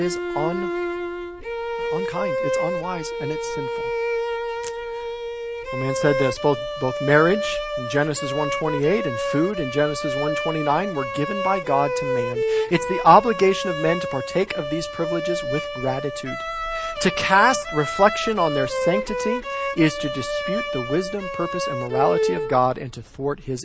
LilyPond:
\new Staff \with { instrumentName = "violin" } { \time 4/4 \tempo 4 = 85 f'2 ais'4 c''4 | ais'1 | c''4 d''2~ d''8 cis''8~ | cis''16 b'16 cis''4 d''2 cis''8~ |
cis''8 b'4 a'8 b'8 cis''4.~ | cis''8 d''2~ d''8 e''4 | d''4 e''4 d''8 c''8 b'8 cis''8 | d''2 cis''4 a'4 | }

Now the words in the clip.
is un, unkind. It's unwise and it's sinful. One man said this, both, both marriage in Genesis 128 and food in Genesis 129 were given by God to man. It's the obligation of men to partake of these privileges with gratitude. To cast reflection on their sanctity is to dispute the wisdom, purpose, and morality of God and to thwart his